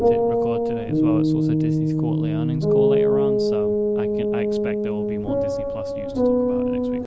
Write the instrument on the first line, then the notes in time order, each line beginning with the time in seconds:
tuba
0.00 A#3
0.88 D#3
2.61 G#3
5.27 C#4
6.16 B3